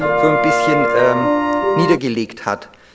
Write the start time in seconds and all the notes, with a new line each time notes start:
0.00 A#3 F4 D5 F5
0.97 A#5
1.21 D4
1.61 G3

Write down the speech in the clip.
so ein bisschen ähm, niedergelegt hat.